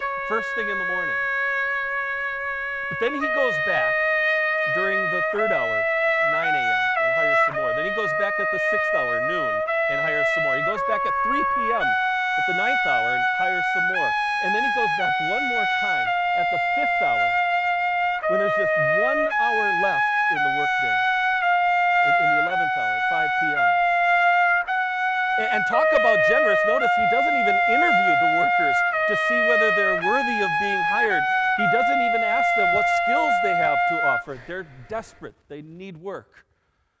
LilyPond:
\new Staff \with { instrumentName = "trumpet" } { \time 4/4 \tempo 4 = 56 cis''2. dis''4~ | dis''4 e''4 fis''8 e''8 dis''4~ | dis''4 e''4 cis''4 fis''4~ | fis''4 gis''4 fis''4 f''4~ |
f''4 dis''4 gis''4 fis''4 | f''4 fis''4 f''4 fis''4 | dis''4 f''2 dis''4 | gis''4 fis''8 f''2~ f''8 | }